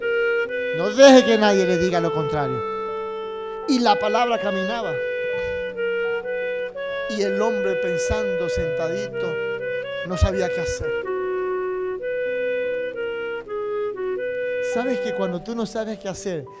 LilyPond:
\new Staff \with { instrumentName = "clarinet" } { \time 4/4 \tempo 4 = 125 ais'4 b'4 cis''4 b'4 | a'1 | b'4 cis''4 b'2 | ais'4 b'4 cis''4 b'4~ |
b'2. ais'4 | b'8 cis''8 dis''8 b'4 ais'8 fis'4~ | fis'4 b'2 ais'4 | gis'4 fis'8 b'2~ b'8 | }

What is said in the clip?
No deje que nadie le diga lo contrario. Y la palabra caminaba. Y el hombre pensando sentadito no sabía qué hacer. Sabes que cuando tú no sabes qué hacer,